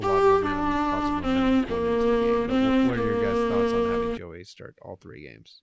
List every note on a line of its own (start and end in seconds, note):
0.02 0.42 G4
0.42 1.22 D4
1.22 1.64 C4
1.69 2.49 A#3
2.49 2.90 C4
2.96 4.17 A#3